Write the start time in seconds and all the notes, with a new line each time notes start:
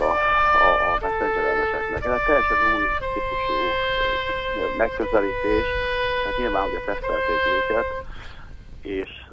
0.00 D5
1.01 A4
2.01 D5
3.00 C5
5.01 B4
7.01 C5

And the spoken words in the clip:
a, a, a messenger elmeseknek. Ez egy teljesen új típusú megközelítés, és hát nyilván ugye tesztelték őket, és